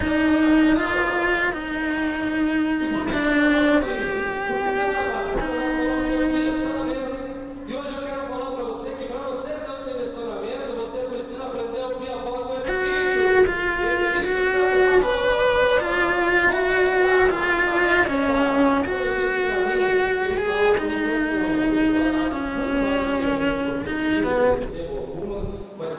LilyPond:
\new Staff \with { instrumentName = "cello" } { \time 4/4 \tempo 4 = 78 dis'4 f'4 dis'2 | d'4 g'2 dis'4~ | dis'4 cis'2.~ | cis'1~ |
cis'8 fis'4 f'4 fis'4 b'8~ | b'8 f'4 fis'4 f'4 cis'8~ | cis'8 fis'2 gis'8 dis'4~ | dis'4 cis'2 dis'8 b8 | }